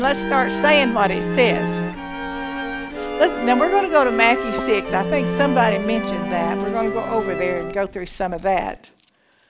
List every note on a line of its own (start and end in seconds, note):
0.00 0.96 G3
0.00 0.98 E4
0.00 0.95 A#4
0.00 0.97 G5
0.95 1.93 F3
0.95 1.93 D#4
0.95 1.92 G#4
0.95 1.94 A5
1.93 2.91 A#3
1.93 2.90 C#4
1.93 2.90 A#4
1.93 2.93 G5
2.90 3.88 B3
2.90 3.87 D4
2.90 3.41 G#4
2.90 3.88 F5
3.41 4.83 G4
3.88 4.85 C4
3.88 5.34 C4
3.88 4.84 E5
4.83 5.80 F3
4.83 5.80 A4
4.83 6.78 D5
5.34 5.58 B3
5.60 5.84 A3
5.80 6.77 G3
5.80 6.80 B3
5.80 7.76 G4
6.78 7.74 C3
6.78 7.77 G3
6.78 7.77 E5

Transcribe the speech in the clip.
let's start saying what it says. Let's, now we're going to go to Matthew 6. I think somebody mentioned that. We're going to go over there and go through some of that.